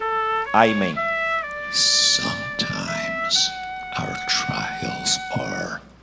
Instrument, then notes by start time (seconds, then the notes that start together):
trumpet
0.00 A4
0.45 C#5
0.95 E5
1.42 D5
2.86 E5
3.34 F#5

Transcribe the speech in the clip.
Amém. Sometimes our trials are